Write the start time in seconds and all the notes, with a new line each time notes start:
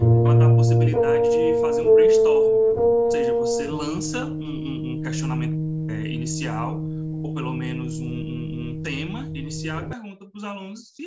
0.00 A#2
0.93 A#3
1.83 A3
2.76 A#3
3.68 D#3